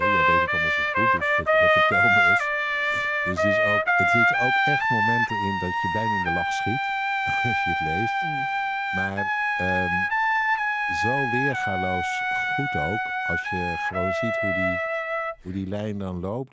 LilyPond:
\new Staff \with { instrumentName = "trumpet" } { \time 4/4 \tempo 4 = 125 c''4 d''4 c''8 d''8 dis''4 | f''4 d''2 dis''4 | f''4 g''4 a''4 ais''4~ | ais''4 g''2.~ |
g''2. gis''4~ | gis''4 a''4 gis''2 | fis''1 | gis''4 e''2. | }